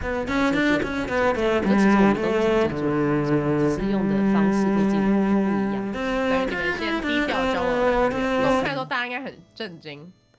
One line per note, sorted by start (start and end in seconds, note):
0.02 0.28 B3
0.28 0.53 C#4
0.53 0.80 D4
0.83 1.08 C#4
1.08 1.35 B3
1.35 1.62 A3
1.65 2.15 G3
2.15 2.70 A3
2.70 3.78 D3
3.79 5.93 G3
5.93 6.47 C4
6.50 6.77 F4
6.78 7.03 E4
7.03 7.30 D4
7.31 7.57 C4
7.57 8.11 B3
8.11 8.65 C4